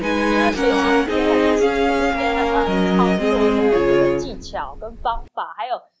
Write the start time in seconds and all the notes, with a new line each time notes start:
0.00 G#3 D#4 B4 G#5
0.53 A#3 C#4 A#4 F#5
1.07 C4 D#4 G#4 D#5
1.59 C#4 F5
2.13 A#3 A#4
2.65 F#3 D#5
3.18 G#3 C4 G#4
3.71 C#3 F4 C#5